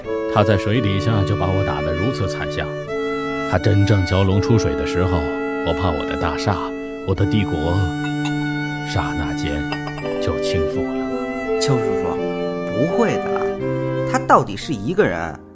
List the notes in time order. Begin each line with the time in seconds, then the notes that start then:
0.00 A3 E4 A4 C#5
0.71 D3 F#4 D5
2.85 A3 C#4 E5
3.57 D4 F#5
4.29 A3 C#4 E5
7.15 D3 D4 F#5
10.01 B3 G4 D5
10.71 C4 E5
11.10 B3
11.43 A3 A4
11.80 G3
12.17 F3 D5
12.86 G3 B3 G4
13.57 C3 E4 C5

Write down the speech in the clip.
他在水底下就把我打得如此惨象。他真正蛟龙出水的时候，我怕我的大厦、我的帝国，刹那间就倾覆了。邱叔叔，不会的啦，他到底是一个人，